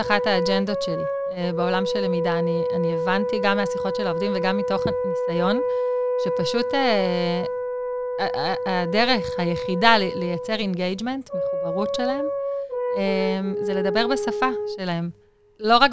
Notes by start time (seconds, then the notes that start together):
0.00 B4
0.66 C#5
1.39 B4
11.28 C#5
12.69 B4
13.04 A4
13.40 G#4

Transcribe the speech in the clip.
אחת האג'נדות שלי. אה, בעולם של למידה, אני, אני הבנתי גם מהשיחות של העובדים וגם מתוך הניסיון, שפשוט ה- הדרך היחידה לי- לייצר engagement, מחוברות שלהם, אה, זה לדבר בשפה שלהם. לא רק